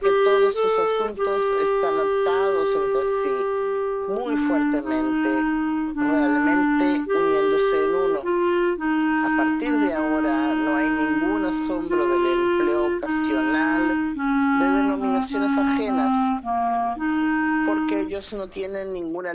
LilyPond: \new Staff \with { instrumentName = "clarinet" } { \time 4/4 \tempo 4 = 106 g'4 a'4 g'2~ | g'2.~ g'8 d'8~ | d'8 dis'2 d'4.~ | d'8 g'2 f'4 dis'8~ |
dis'4 d'8 dis'2~ dis'8~ | dis'4 f'2 dis'4~ | dis'4 cis'4. c'8 cis'4 | c'4 ais4 dis'2 | }